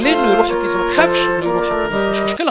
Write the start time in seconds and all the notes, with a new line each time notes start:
0.00 A3 F4 C5 F5
0.47 A#3 A#4 C#5
0.94 F3 A4 C5
1.41 A#3 A#4 D5
1.68 A3
1.90 G3 G4 D#5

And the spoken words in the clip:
ليه إنه يروح الكنيسة؟ ما تخافش إنه يروح الكنيسة مش مشكلة